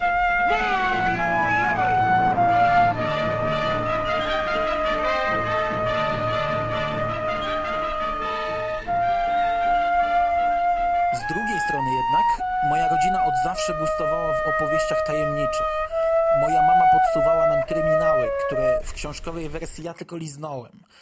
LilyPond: \new Staff \with { instrumentName = "flute" } { \time 4/4 \tempo 4 = 102 f''4 fis''4 gis''4 fis''4 | f''4 dis''2.~ | dis''1~ | dis''2. f''4~ |
f''2. gis''4 | ais''4 fis''2 dis''4~ | dis''2. e''4 | fis''4 e''4 dis''4 cis''8 dis''8 | }